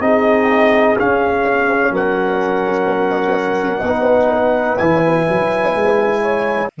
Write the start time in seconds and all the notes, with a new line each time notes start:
0.00 C4 D#4 G#4 D#5
0.97 C#4 F5
1.90 F#3 A#4 F#5
3.81 B3 D#4 B4
4.77 E3 E4 G#5
5.28 F#3
5.74 G#3
6.21 C#5